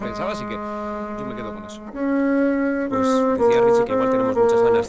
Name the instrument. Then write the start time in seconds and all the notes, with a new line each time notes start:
bassoon
0.00 G#3
1.93 C#4
2.89 C4
3.37 A#3
3.88 C4
4.34 A#3